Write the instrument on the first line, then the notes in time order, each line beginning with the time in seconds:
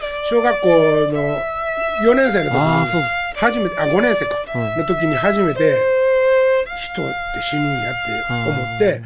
violin
0.00 D5
1.14 E5
2.23 F5
3.35 D5
4.46 E5
5.55 C5
6.65 F5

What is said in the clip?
小学校の 4年生の時に初めてあ5年生か。の時に初めて人って死ぬんやって思って